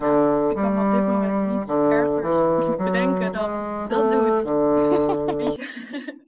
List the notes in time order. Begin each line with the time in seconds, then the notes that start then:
0.00 D3
0.55 G3
1.67 D3
2.22 E3
2.78 F#3
3.34 G#3
3.89 A3
4.44 D3